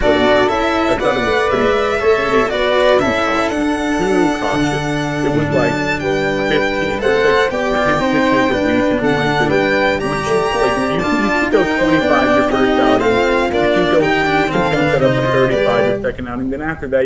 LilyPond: <<
  \new Staff \with { instrumentName = "violin" } { \time 4/4 \tempo 4 = 120 d''4 e''4 fis''4 e''4~ | e''4 d''4 e''4 fis''4~ | fis''2. a''4 | g''2 fis''4 g''4~ |
g''2 fis''4 g''4 | ais''2 a''4 g''4~ | g''4 dis''4 f''4 d''4 | g''4 f''4 dis''4 d''4 | }
  \new Staff \with { instrumentName = "flute" } { \time 4/4 a'2 d''2 | cis''4 b'4 a'2~ | a'1 | b'2 c''4 d''4 |
c''4 b'4 a'4 b'4 | d''2. ais'8 c''8 | d''4 g'4 c''16 f'4.~ f'16 | g'4 a'8 b'8 c''4 b'4 | }
  \new Staff \with { instrumentName = "cello" } { \time 4/4 fis'4 e'4 b'2 | a'4 fis'4 e'4 d'4~ | d'1~ | d'2 a'4 g'8 f'8 |
dis'4 d'2. | g'2 f'4 dis'4 | d'4 dis'4 c'4 d'4 | dis'8 d'8 c'8 d'8 dis'8 f'8 g'4 | }
  \new Staff \with { instrumentName = "tuba" } { \time 4/4 d'4 cis'4 b8 a8 gis4 | a4 b4 cis'4 d'4~ | d'4 d2 fis4 | g2 a4 b4 |
c'4 d'4 d4 g4~ | g8 a8 ais8 c'8 d'4 dis'4 | b4 c'4 a4 ais4 | dis4. d8 c4 g4 | }
>>